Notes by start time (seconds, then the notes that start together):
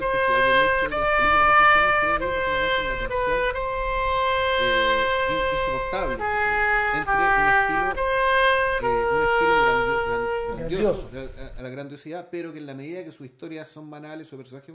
0.00 C5
0.90 D5
2.20 C5
3.10 B4
3.53 C5
6.19 G#4
7.06 G4
7.96 C5
8.82 A#4